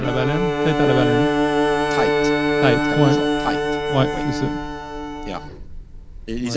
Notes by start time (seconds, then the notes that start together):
0.00 D3 D4 A4 F#5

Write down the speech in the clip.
la baleine, tête à la baleine. Tight, comme ouais. Tight. Ouais, c'est ça. Yeah. Les,